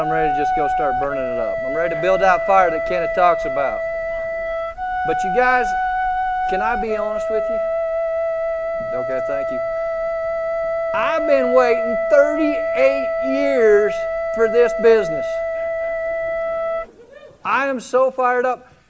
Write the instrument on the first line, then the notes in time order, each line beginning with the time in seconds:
flute
0.00 F#5
1.08 E5
4.74 F#5
6.86 E5